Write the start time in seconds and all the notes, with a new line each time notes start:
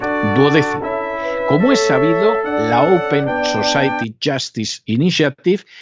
0.00 D4 F#4 A4 D5
0.81 C#4 E4 E5
1.22 B4
1.59 A3 A4 C#5
2.44 D4 D5 F#5
2.84 C#4
3.24 B3 D4 G5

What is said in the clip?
Duodécimo. Como es sabido, la Open Society Justice Initiative